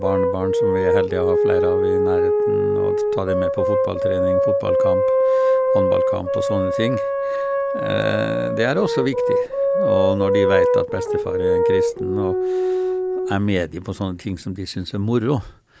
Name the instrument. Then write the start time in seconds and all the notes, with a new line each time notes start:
horn
0.00 B4
0.39 A#4
1.09 G#4
3.23 C#5
3.55 C5
3.92 C#5
4.63 C5
6.23 C#5
8.74 A#4
9.12 B4
9.49 C#5
10.16 B4
10.89 A#4
11.06 G#4
11.24 A#4
11.96 F#4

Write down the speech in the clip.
barnebarn, som vi er heldige å ha flere av i nærheten, og ta dem med på fotballtrening, fotballkamp, håndballkamp og sånne ting, Eh, det er også viktig. Og når de veit at bestefar er en kristen og er med på sånne ting som de syns er moro,